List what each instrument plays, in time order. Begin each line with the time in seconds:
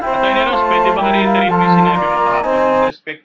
0.00 trombone E4, saxophone C5, flute G5
0.07 cello C4
0.50 cello A3, trombone F4, flute A5
0.96 cello G3, trombone E4, saxophone A#4, flute G5
1.25 flute F5
1.46 cello F3, trombone F4, saxophone A4, flute A5
1.94 cello A#3, saxophone D5, flute A#5
2.42 cello C4, trombone D#4, saxophone C5, flute G#5